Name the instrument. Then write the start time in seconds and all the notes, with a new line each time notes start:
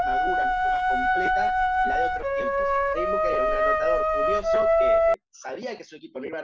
flute
0.00 F#5
2.21 C#5
2.94 D#5
4.42 E5